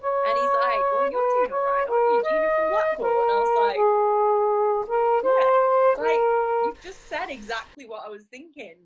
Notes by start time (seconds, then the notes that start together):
0.00 C#5
1.10 B4
1.49 C#5
1.85 A#4
2.22 D#5
3.00 A#4
3.72 G#4
4.87 A#4
5.22 C5
5.99 A#4